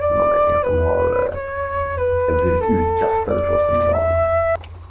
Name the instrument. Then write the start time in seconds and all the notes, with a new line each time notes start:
flute
0.00 D5
0.63 B4
1.33 C#5
1.97 B4
2.60 A4
3.27 D5
3.93 E5